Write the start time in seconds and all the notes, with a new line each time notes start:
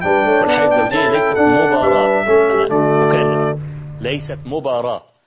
0.00 G3 D4 B4 G5
0.24 A3 C#5
0.45 B3 D5 F#5
0.70 G5
0.89 C#4 E4 A4 A5
1.13 G5
1.35 D4 F#5
1.80 G3 B4 E5
2.25 A3 C#4 A4
2.49 G4
2.68 D3 A3 F#4 D5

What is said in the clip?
والحياة الزوجية ليست مباراة. أنا أكرر أهو ليست مباراة.